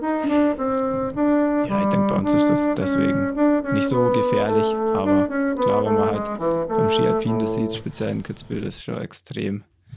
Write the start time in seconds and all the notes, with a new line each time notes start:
0.00 D#4
0.27 D4
0.57 C4
1.15 D4
1.68 G3
2.22 D4
2.78 C#4
3.35 D4
3.62 C#4
3.90 B3
4.46 A3
5.04 D4
5.28 C#4
5.56 B3
5.84 A3
6.12 G#3
6.38 E3
6.68 A3
7.23 A2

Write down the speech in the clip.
ja, ich denke, bei uns ist das deswegen nicht so gefährlich, aber klar, wenn man halt beim Ski Alpin das sieht, speziell in Kitzbühel, das ist schon extrem.